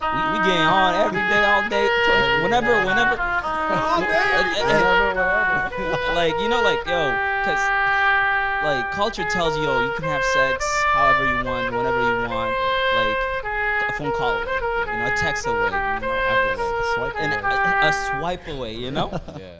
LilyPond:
\new Staff \with { instrumentName = "oboe" } { \time 4/4 \tempo 4 = 105 dis'2 gis'4 ais'4~ | ais'8 gis'8 fis'8 f'8 dis'4 gis'4 | ais'4 fis'4 b'4 ais'4 | g'1 |
gis'8 ais'4 c''4 d''4. | c''8 ais'4 c''2 gis'8~ | gis'8 ais'8. c''16 ais'8 gis'4 ais'8 g'8 | c''4 ais'4 gis'8 g'4. | }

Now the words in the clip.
we we getting on every day, all day, twenty Every day, whenever, all whenever, All day. And- and- whatever, whatever. like you know like yo because like culture tells you yo you can have sex however you want whenever you want Yeah. like a phone call away Yeah. you know a text away you know An app like, away. A swipe and away. a, a swipe away you know Yeah.